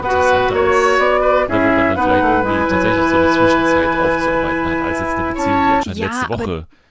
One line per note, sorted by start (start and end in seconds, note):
0.00 0.48 B3
0.00 1.48 F#4
0.00 0.52 B4
0.00 0.51 F#5
0.52 0.98 A#3
0.52 0.99 C#5
0.52 1.20 C#5
0.98 1.46 B3
0.98 1.47 D5
1.20 1.45 B4
1.47 1.95 C#4
1.47 1.95 E4
1.47 1.95 G#4
1.47 1.94 E5
1.94 2.19 B3
1.94 2.43 D#4
1.94 5.34 B4
1.94 2.43 F#5
2.21 2.42 A3
2.42 2.67 G#3
2.42 5.82 E4
2.42 5.35 G#5
2.69 2.93 F#3
2.95 4.88 E3
4.88 5.36 E4
5.34 5.83 C#4
5.34 5.82 C#5
5.34 5.83 A5